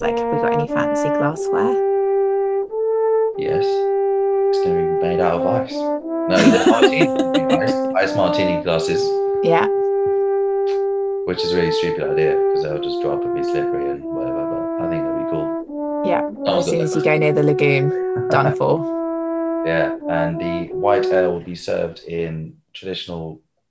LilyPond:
\new Staff \with { instrumentName = "horn" } { \time 4/4 \tempo 4 = 90 ais4 d'4 g'2 | a'4 g'2. | c'8 d'8 e'4 c'2 | d'4 g'2.~ |
g'4 a'4 g'4 f'4~ | f'4 e'2~ e'8 d'8~ | d'8 cis'8 fis'2. | e'2 d'8 e'8 fis'4 | }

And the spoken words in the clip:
Like, have we got any fancy glassware? yes, it's going to be made out of ice. No, the martini ice, ice martini glasses, Yeah. which is a really stupid idea because they'll just drop and be slippery and whatever. But I think that'll be cool. Yeah. As soon as you go near the lagoon, done for. Yeah, and the white ale will be served in traditional